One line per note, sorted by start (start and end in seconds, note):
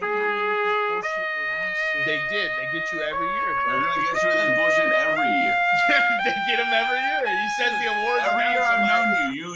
0.01 1.02 G#4
1.02 3.09 D#5
3.11 4.14 C#5
4.14 5.16 D#5
5.16 6.18 F5
6.18 7.22 G5
7.24 8.25 G#5
8.25 9.28 F5